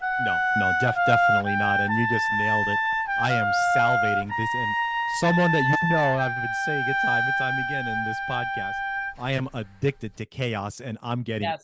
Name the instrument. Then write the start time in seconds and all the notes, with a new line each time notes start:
clarinet
0.00 F#5
0.95 F5
1.43 G5
1.88 A5
3.06 G5
3.28 F5
4.28 A#5
5.23 A5
6.17 G5